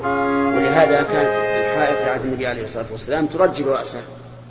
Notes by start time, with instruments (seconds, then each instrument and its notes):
0.00 double bass C#4, trombone F4, clarinet G#4, trumpet F5
0.52 trombone F#4, clarinet A#4
1.06 double bass G#3, trombone G#4, clarinet C5, trumpet D#5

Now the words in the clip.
ولهذا كانت الحائض في عهد النبي عليه الصلاة والسلام ترجل رأسه.